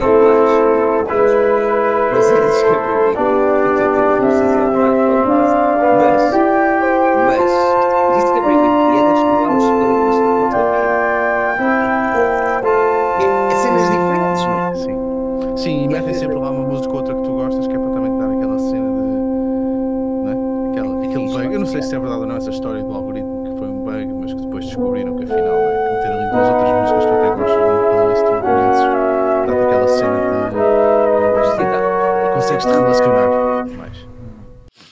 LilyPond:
<<
  \new Staff \with { instrumentName = "flute" } { \time 4/4 \tempo 4 = 57 a'4 b'4 c''4 d''4 | e''4 f''4 g''4 a''4 | ais''4 a''4 g''2 | a''2 g''2~ |
g''1~ | g''1 | fis''2 e''4 fis''8 e''8 | dis''4 e''8 dis''8 cis''4 dis''4 | }
  \new Staff \with { instrumentName = "horn" } { \time 4/4 e'4 b'4. a'8 g'4~ | g'4 d''4. c''4. | d''4 a'4 d''4 c''4~ | c''1~ |
c''1~ | c''1~ | c''4 b'8 a'8 gis'4 fis'4~ | fis'4 b'4 ais'4 b'4 | }
  \new Staff \with { instrumentName = "trombone" } { \time 4/4 c'4 e'2 d'4~ | d'8 c'4 b8 g'4 f'4~ | f'2. e'4 | f'2 e'2~ |
e'1~ | e'1~ | e'4 dis'4 e'4 cis'4 | b8 cis'8 dis'8. e'16 fis'2 | }
  \new Staff \with { instrumentName = "tuba" } { \time 4/4 a4 gis4 a4 b4 | c'4 d'4 e'4 f'4 | d'4 c'4 ais4 c'8 ais8 | a8 g8 f4 c'2~ |
c'1~ | c'2.~ c'8 b8 | a4 b4 cis'4 ais4 | b4 gis4 fis4 b4 | }
>>